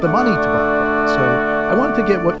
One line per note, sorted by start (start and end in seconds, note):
0.00 2.38 D3
0.00 2.38 A3
0.00 2.38 F#4
0.00 2.36 D5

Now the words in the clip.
the money to buy gold. So I wanted to get what